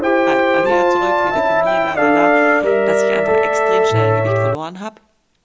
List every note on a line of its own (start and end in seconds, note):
0.00 0.65 E4
0.00 0.67 G4
0.00 0.98 C5
0.00 0.65 G5
0.65 1.34 F4
0.65 1.33 F4
0.65 1.63 A5
1.00 1.30 D5
1.30 1.98 C#4
1.30 1.97 E4
1.30 1.95 E5
1.65 1.96 G5
1.95 2.62 D4
1.95 2.62 A4
1.95 3.91 D5
1.95 2.61 F5
2.62 3.27 G3
2.62 3.26 A#4
2.62 4.55 E5
3.26 3.90 A3
3.26 4.24 A4
3.90 4.55 A2
3.90 4.55 C#5
4.25 4.55 G4